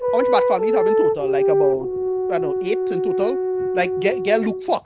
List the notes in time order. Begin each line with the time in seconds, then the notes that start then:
0.00 B4
0.57 A4
1.19 G4
1.80 F#4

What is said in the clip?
How much Bat family you have in total? Like about I don't know eight in total. Like get get Luke Fox.